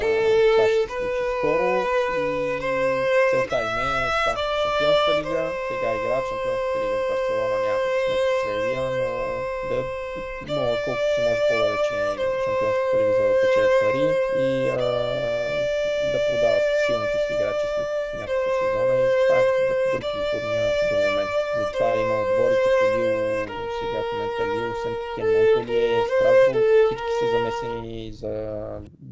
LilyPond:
\new Staff \with { instrumentName = "violin" } { \time 4/4 \tempo 4 = 69 a'4 b'2 c''4 | e''4 d''4 c''2~ | c''1 | d''2 c''2~ |
c''4 d''2.~ | d''4 c''2 d''4~ | d''4 c''2 ais'4~ | ais'4 a'8 ais'8 c''8 a'8 ais'4 | }